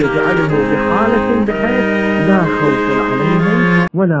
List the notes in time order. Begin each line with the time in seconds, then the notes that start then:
0.00 D#3 A#3 G4 A#4
0.24 D#4
0.40 C#4
0.49 G#2 C4 D#4 G#4
1.47 G3 D#4 A#4 D#5
2.41 G#3 G#4 C5
3.18 G3
3.39 F3 F4 C#5